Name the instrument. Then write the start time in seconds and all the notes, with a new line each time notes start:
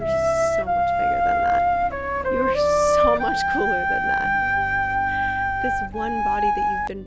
flute
0.00 E5
0.65 F5
1.90 C#5
2.23 C5
2.54 D5
3.18 G5
5.92 G#5